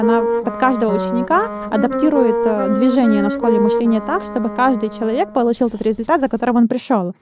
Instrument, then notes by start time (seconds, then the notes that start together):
bassoon
0.00 A#3
0.42 G#3
0.86 F#3
1.29 G#3
1.71 C#4
1.89 C4
2.13 A#3
2.55 C4
3.01 C#4
3.40 A#3
3.83 G#3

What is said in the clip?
Она под каждого ученика адаптирует э, движение на школе мышления так, чтобы каждый человек получил тот результат, за которым он пришел.